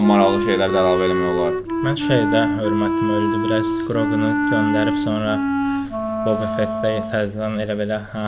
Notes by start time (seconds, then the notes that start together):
0.00 F4
0.63 F#4
1.65 E4
1.96 D4
2.60 E4
3.90 D4
5.23 C#4
5.88 A3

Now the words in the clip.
maraqlı şeylər də əlavə eləmək olar. Mən şeydə hörmətim öldü. Biraz Grogu-nu göndərib sonra Boba Fett-də təzədən elə belə ha